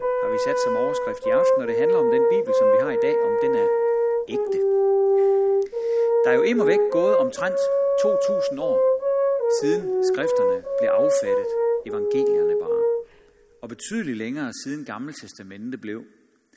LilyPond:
\new Staff \with { instrumentName = "horn" } { \time 4/4 \tempo 4 = 147 b'2. c''4 | ais'2 c''4 ais'4~ | ais'2~ ais'8 gis'8 g'4~ | g'2 ais'2 |
gis'4 c''4 cis''2~ | cis''4 c''4 cis''4 ais'8 gis'8 | fis'4 b'4 cis''4. b'8 | ais'4 gis'2 ais'4 | }